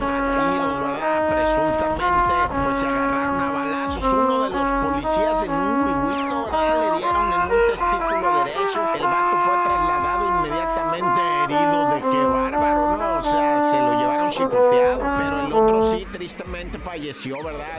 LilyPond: \new Staff \with { instrumentName = "trombone" } { \time 4/4 \tempo 4 = 120 cis'2 dis'2 | f'4 cis'2. | c'4 cis'4 dis'4 cis'4~ | cis'4 dis'4 f'4 ais'8 f'8 |
e'8 f'8 g'8 e'8 f'2~ | f'4 e'4 f'4 d'4 | c'4 d'4 e'8 d'4.~ | d'8. c'16 b4 cis'4 a4 | }